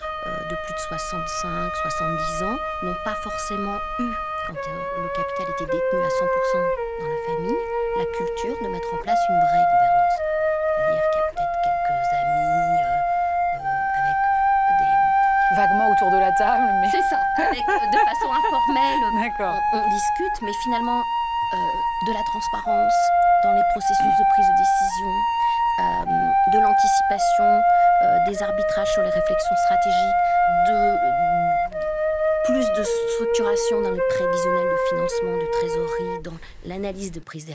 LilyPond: \new Staff \with { instrumentName = "flute" } { \time 4/4 \tempo 4 = 53 dis''1 | cis''4 c''4 ais'2 | f''4 dis''4 f''2 | g''2.~ g''8 gis''8 |
ais''4 gis''4 ais''2 | f''4 g''4 ais''4 g''4 | f''4 dis''4 f''2 | dis''4 ais'4 c''4 ais'4 | }